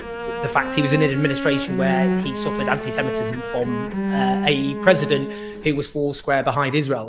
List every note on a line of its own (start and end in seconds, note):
0.00 0.55 A#3
0.55 1.11 C4
1.12 1.67 C#4
1.67 2.23 F#3
2.23 2.77 G#3
2.77 3.33 A3
3.34 3.62 A#3
3.63 3.91 G#3
3.92 4.48 G3
4.49 5.61 G#3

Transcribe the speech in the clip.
the fact he was in an administration where he suffered anti-Semitism from uh, a president who was four square behind Israel.